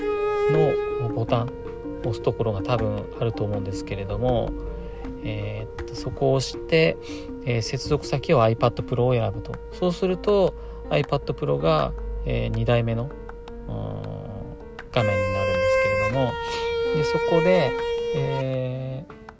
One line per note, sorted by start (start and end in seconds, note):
0.00 1.14 G#4
1.14 14.97 A#4
14.97 16.12 C5
16.13 18.41 A#4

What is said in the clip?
イのボタン押すところが多分あると思うんですけれども、えー、とそこを押して、えー、接続先を iPad Pro を選ぶと。そうすると iPad Pro が、えー、2代目の 画面になるんですけれどもでそこで、えー